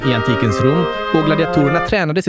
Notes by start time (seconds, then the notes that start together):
0.00 D#4 G4 A#4 D#5
0.25 C#4
0.47 C4 C5
0.72 A#3
0.94 G#3 G#4
1.19 G3
1.41 F3 F5
1.65 D5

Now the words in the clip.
i antikens Rom och gladiatorerna tränades